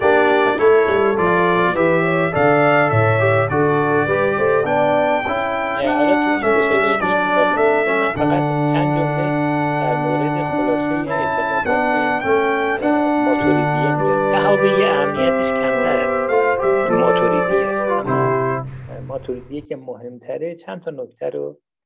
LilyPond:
<<
  \new Staff \with { instrumentName = "trumpet" } { \time 4/4 \tempo 4 = 103 d''4 cis''4 d''4 e''4 | f''4 e''4 d''2 | g''2 fis''4 e''4 | d''4 e''4 fis''2~ |
fis''2. a''4 | fis''4 g''4 fis''2 | d''2 e''2 | f''8 e''8 d''2 c''4 | }
  \new Staff \with { instrumentName = "horn" } { \time 4/4 g'4 a'2 b'8 cis''8 | d''4 cis''4 a'4 b'8 c''8 | d''4 a'2.~ | a'1~ |
a'1~ | a'1 | b'2 c''2~ | c''2~ c''8 b'8 g'4 | }
  \new Staff \with { instrumentName = "trombone" } { \time 4/4 d'4 e'4 f'4 g'4 | a'4. g'8 fis'4 g'4 | d'4 e'4 d'4 cis'4 | d'4. cis'8 d'2~ |
d'2. e'4 | d'4 cis'4 d'2~ | d'4 g'2. | f'8 g'8 a'4 g'8. f'16 e'4 | }
  \new Staff \with { instrumentName = "tuba" } { \time 4/4 ais4 a8 g8 f4 e4 | d4 a,4 d4 g8 a8 | b4 cis'4 d'4 a8 g8 | fis4 a4 d2~ |
d2 d'4 cis'4 | b4 a4 d'4 d4 | g2 c'4 b4 | a8 g8 f4 g4 c4 | }
>>